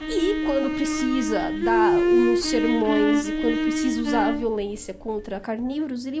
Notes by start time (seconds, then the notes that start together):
0.00 D#4
1.61 F4
2.43 D#4
2.86 D4
3.24 D#4
4.04 D4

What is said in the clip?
E quando precisa dar uns sermões e quando precisa usar a violência contra carnívoros, ele